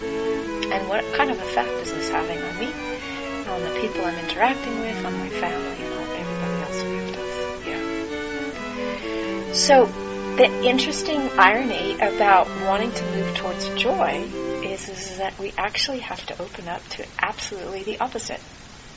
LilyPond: <<
  \new Staff \with { instrumentName = "violin" } { \time 4/4 \tempo 4 = 130 a'4 b'4 cis''4 d''4 | e''4 fis''4 g''8 fis''8 e''8 d''8~ | d''8 gis''4 fis''2 e''8~ | e''8 dis''4 cis''2 d''8~ |
d''8 e''4 fis''4 e''8 d''8 cis''8~ | cis''8 d''4 b'2~ b'8 | e''4 g''4 f''4 e''4 | d''2. c''4 | }
  \new Staff \with { instrumentName = "violin" } { \time 4/4 e'2 a'4 b'4 | a'4. b'4 cis''4 b'8~ | b'4. cis''4 ais'4 gis'8~ | gis'8 fis'8 b'4. ais'4 b'8~ |
b'8 a'2 b'4 a'8~ | a'4. g'2~ g'8~ | g'2 a'8 b'8 c''4~ | c''2 b'4 g'4 | }
  \new Staff \with { instrumentName = "viola" } { \time 4/4 cis'4 e'4. fis'4. | e'4 d'4. cis'4 fis'8~ | fis'8 e'8 dis'8 cis'4 dis'8 cis'8 b8 | cis'8 dis'4 gis'4 fis'4.~ |
fis'8 e'4 d'8 cis'8 b4 e'8~ | e'8 d'2.~ d'8 | c'4 d'8 e'8 f'4 g'4 | a'4 g'4. f'8 e'4 | }
  \new Staff \with { instrumentName = "cello" } { \time 4/4 a4 gis4 a4 b4 | cis'4 d'8 b4 ais4 b8~ | b8 e'4 ais8 gis8 fis4 gis8 | ais8 b4 f4 fis4 b8~ |
b8 cis'4 d'4 gis4 a8 | g8 fis4 g2~ g8 | c'4 b4 a4 g4 | f4 g2 c4 | }
>>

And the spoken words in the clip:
And what kind of effect is this having on me, on the people I'm interacting with, on my family, and all, everybody else around us? Yeah. So the interesting irony about wanting to move towards joy is, is that we actually have to open up to absolutely the opposite.